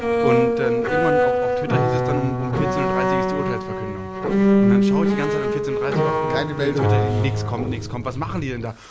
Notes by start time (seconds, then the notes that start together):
0.00 A#3
0.87 B3
1.70 B2
2.55 F#3
4.29 G3
5.09 G#3
5.95 D#3
6.80 G#2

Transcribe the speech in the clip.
Und dann irgendwann auf, auf Twitter hieß es dann um, um 14.30 Uhr ist die Urteilsverkündung. Und dann schaue ich die ganze Zeit um 14.30 Uhr auf Keine Meldung. Twitter, nichts kommt, nichts kommt. Was machen die denn da?